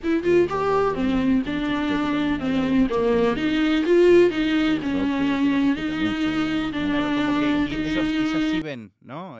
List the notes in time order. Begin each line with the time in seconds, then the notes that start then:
0.03 E4
0.23 F4
0.49 G4
0.94 C4
1.46 D4
2.39 C4
2.89 A#3
3.36 D#4
3.85 F4
4.30 D#4
4.82 C#4
5.76 D#4
6.72 D4
7.71 D#4